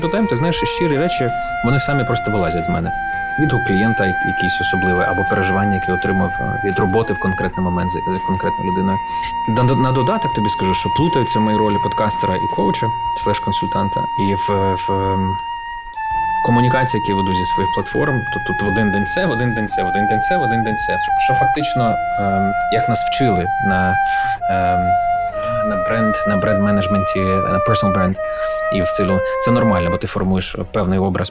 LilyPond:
\new Staff \with { instrumentName = "flute" } { \time 4/4 \tempo 4 = 64 ais'4 f''2 g''4~ | g''2.~ g''8 gis''8 | ais''1~ | ais''1~ |
ais''4 a''4 ais''4 gis''4~ | gis''4 g''4 gis''8 g''8 f''4~ | f''4 g''4 f''4 dis''4~ | dis''4 d''4 dis''4 c''4 | }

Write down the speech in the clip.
to time, ти знаєш, щирі речі, вони самі просто вилазять з мене. Відгук клієнта, якийсь особливий, або переживання, яке отримав від роботи в конкретний момент з конкретною людиною. На додаток тобі скажу, що плутаються мої ролі подкастера і коуча, слеш консультанта, і в. в комунікації, які веду зі своїх платформ, то тут в один день це, в один день це, в один день це, в один день це. Що фактично, ем, як нас вчили на ем, на бренд, на бренд-менеджменті, на personal бренд, і в цілому це нормально, бо ти формуєш певний образ